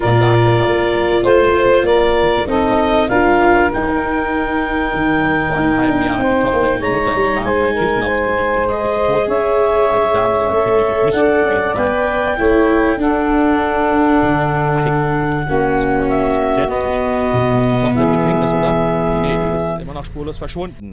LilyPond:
<<
  \new Staff \with { instrumentName = "clarinet" } { \time 4/4 \tempo 4 = 97 d''2 c''4 d''4 | dis''4 f''4 g''2~ | g''2. ais''4 | gis''2 dis''4 e''4~ |
e''2 fis''4 g''4~ | g''4 fis''2.~ | fis''2 e''4 dis''4~ | dis''4 e''2. | }
  \new Staff \with { instrumentName = "saxophone" } { \time 4/4 ais'2 c''4 ais'4 | a'4 ais'2.~ | ais'2 c''4 cis''4 | c''8 ais'8 c''2 cis''4~ |
cis''2 d''2 | cis''4 a'2.~ | a'4 fis'2.~ | fis'4 gis'2. | }
  \new Staff \with { instrumentName = "viola" } { \time 4/4 f'1 | dis'4 f'4 dis'2~ | dis'1~ | dis'2 gis'2~ |
gis'4 a'2 b'4 | e'4 d'2.~ | d'4 cis'2 b4~ | b1 | }
  \new Staff \with { instrumentName = "tuba" } { \time 4/4 ais,4 ais4 a4 ais4 | c'4 d'4 dis'2 | dis4 dis'8 d'8 c'8 ais8 gis8 g8 | gis2. cis'4~ |
cis'4 a4 d'8 cis'8 b4 | a4 d'2 d4~ | d4 ais2 b4 | b,4 e2. | }
>>